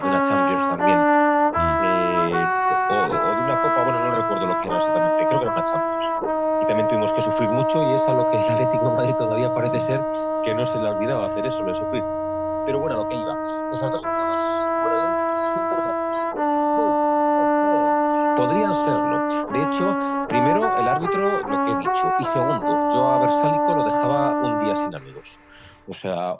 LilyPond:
\new Staff \with { instrumentName = "trombone" } { \time 4/4 \tempo 4 = 77 cis'4 d'4 e'4 fis'4 | e'2 dis'4 e'4 | dis'1~ | dis'1~ |
dis'2 e'2~ | e'4 d'2.~ | d'4 cis'4 d'8 fis'8 g'8 cis'8 | fis'8 e'8 d'2. | }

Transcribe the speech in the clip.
de una Champions también. Mm. Eh, o, de una Copa, bueno, no recuerdo lo que era exactamente, creo que era una Champions. Y también tuvimos que sufrir mucho y es a lo que el Atlético de Madrid todavía parece ser que no se le ha olvidado hacer eso, de sufrir. Pero bueno, a lo que iba. Esas dos entradas en buena son tarjetas. Son Podrían serlo. De hecho, primero, el árbitro, lo que he dicho. Y segundo, yo a Versálico lo dejaba un día sin amigos. O sea,